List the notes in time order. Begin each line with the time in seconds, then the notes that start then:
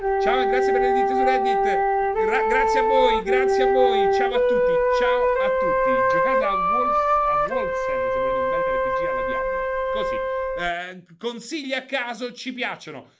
0.00 G4
2.14 A4
3.24 G4
4.31 B4
5.35 C5
6.41 D5
7.50 C5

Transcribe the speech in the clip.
Ciao e grazie per le dite su Reddit. Gra- grazie a voi, grazie a voi. Ciao a tutti, ciao a tutti. Giocate a, Wolf- a Wolfsen se volete un bel RPG alla Diablo. Così. Eh, consigli a caso ci piacciono.